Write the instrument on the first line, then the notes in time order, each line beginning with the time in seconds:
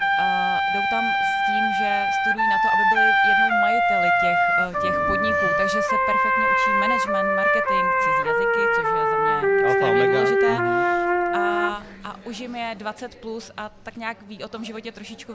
trumpet
0.00 G5
2.37 A5
2.95 G5
3.50 F5
4.73 D5
5.88 C5
7.06 D5
7.65 C5
8.25 A#4
8.83 A4
9.42 G4
10.57 F4